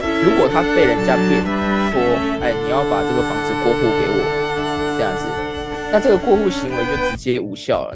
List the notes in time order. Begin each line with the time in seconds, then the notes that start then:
0.00 C#4 E4 A4 E5
0.49 D4 F#5
0.97 F#3 A5
1.44 G3 B4 E5
1.91 A3 C#4 A4
2.38 D3 D4 F#5
5.74 D4
6.21 C#4
6.68 B3 B4 G5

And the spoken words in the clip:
如果他被人家骗说，哎，你要把这个房子过户给我。这样子，那这个过户行为就直接无效了。